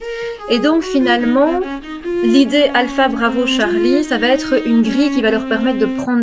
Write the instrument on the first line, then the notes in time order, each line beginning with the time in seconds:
viola
0.01 A#4
0.38 G#4
0.80 F#4
1.00 F4
1.19 D#4
1.42 C4
1.61 C#4
1.82 D#4
2.03 F4
2.43 C#4
3.24 C4
3.62 F4
4.02 D#4
4.83 C#4
5.24 C4